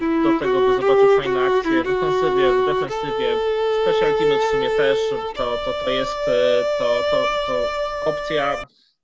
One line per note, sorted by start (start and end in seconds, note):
0.00 0.41 E4
0.43 0.81 F#4
0.81 1.22 G4
1.24 1.64 F#4
1.64 1.85 E4
1.85 2.87 F#4
2.88 5.34 A4
5.35 8.64 D5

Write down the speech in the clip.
do tego, by zobaczył fajne akcje w ofensywie, w defensywie, special teamy w sumie też, to, to, to jest to, to, to opcja